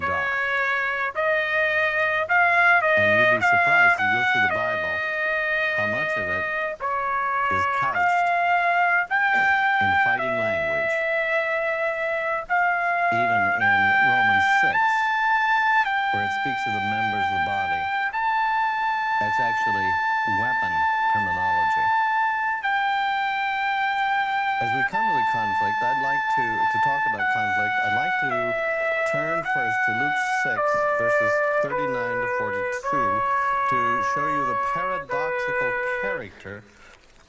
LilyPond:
\new Staff \with { instrumentName = "trumpet" } { \time 4/4 \tempo 4 = 53 cis''4 dis''4 f''8 dis''8 f''8 fis''8 | dis''2 cis''4 f''4 | g''4 e''2 f''4 | g''4 a''4 g''2 |
a''1 | g''2 a''2 | fis''4 e''4 fis''4 d''4 | b'4 cis''2 b'4 | }